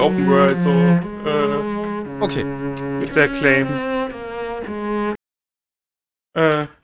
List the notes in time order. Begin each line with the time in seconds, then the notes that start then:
0.00 F#3
0.51 F3
1.02 G#3
2.05 C#3
3.10 C#4
3.62 C4
4.10 A#3
4.66 G#3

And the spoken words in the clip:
Open World, so, äh, Okay. ist der Claim. Äh,